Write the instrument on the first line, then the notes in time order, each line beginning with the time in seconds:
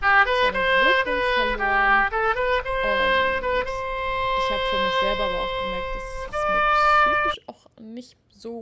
oboe
0.01 G4
0.25 B4
0.53 C5
1.05 B4
1.58 G4
2.11 A4
2.35 B4
2.65 C5
3.42 B4
3.65 C5
6.32 D5